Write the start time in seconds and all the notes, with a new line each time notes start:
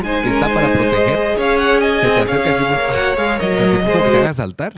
0.00 G#3 D#4 C5 G#5
0.24 C#4 A#4
0.46 D#4 C5
0.92 G#4 D#5
1.37 C#4 C#5 F5
1.57 F#5
1.80 D#5 G#5
2.03 C4
2.26 C#4 C#5 F5
2.73 A#3
2.93 F#4 F#5
3.16 G#3 G#4 F5
3.37 F#3 A#4 D#5
3.83 G#3 G#4 C5
4.05 F#4